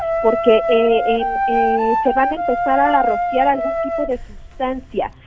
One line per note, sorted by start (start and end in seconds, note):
0.00 0.88 E5
0.88 1.18 F5
1.18 1.77 G5
1.77 2.04 A5
2.04 2.34 G5
2.36 3.52 F5
3.52 4.11 E5